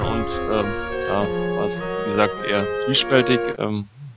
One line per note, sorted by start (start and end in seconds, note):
0.00 0.29 C#4
0.00 0.88 F4
0.00 0.60 G#4
0.00 1.76 C#5
0.29 0.59 C4
0.60 1.21 A#3
0.60 0.90 A#4
0.90 1.18 F#4
0.90 1.17 C5
1.17 1.79 F3
1.17 1.77 G#4
1.17 2.36 C#5
1.77 2.35 F#3
1.77 2.37 A#4
1.77 2.95 D#5
2.35 2.95 G#3
2.35 2.97 G#4
2.35 2.96 C5
2.95 3.56 A#3
2.95 3.56 F4
2.95 3.55 A#4
2.95 3.54 C#5